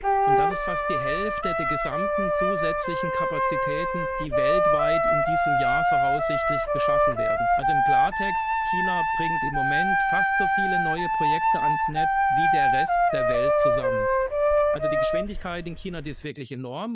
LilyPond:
\new Staff \with { instrumentName = "flute" } { \time 4/4 \tempo 4 = 126 g'4 d''2 e''4 | d''2 c''2~ | c''4 d''4 e''4 f''4~ | f''4 e''4 d''4 e''8 f''8 |
g''4 a''2. | g''2. a''4~ | a''4 g''2 f''8 dis''8 | d''4 c''4 d''4 dis''4 | }